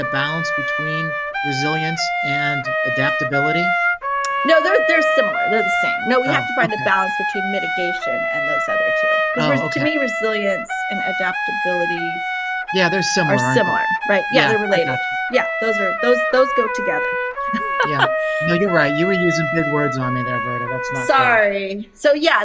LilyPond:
\new Staff \with { instrumentName = "trumpet" } { \time 4/4 \tempo 4 = 90 d''2 g''4 f''4 | dis''4 f''4 cis''4 dis''4 | f''4 fis''4 gis''4 fis''4 | e''4 dis''4 e''2 |
fis''4 gis''4 fis''4 gis''4 | a''4 gis''4 fis''4 e''4 | dis''8 cis''8 b'4 cis''4 dis''4 | e''2 cis''4 b'4 | }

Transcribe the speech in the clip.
a balance between resilience and adaptability? No, they're they're similar. They're the same. No, we oh, have to find okay. a balance between mitigation and those other two. Because oh, okay. to me, resilience and adaptability, yeah, they're similar. Are similar, they? right? Yeah, yeah, they're related. Yeah, those are those those go together. Yeah, no, you're right. You were using big words on me there, Verda. That's not sorry. Fair. So yeah,